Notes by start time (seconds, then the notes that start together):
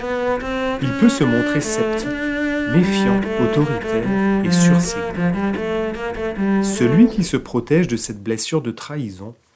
0.00 B3
0.41 C4
0.82 C#4
1.21 D4
1.62 A3
2.02 D4
2.82 G3
3.24 A3
3.61 A#3
3.82 A3
4.05 G3
4.45 F3
4.84 A#3
5.16 F3
5.33 G3
5.56 A3
5.94 A#3
6.15 A3
6.37 G3
6.75 A3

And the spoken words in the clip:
Il peut se montrer sceptique, méfiant, autoritaire et sur ses gardes. Celui qui se protège de cette blessure de trahison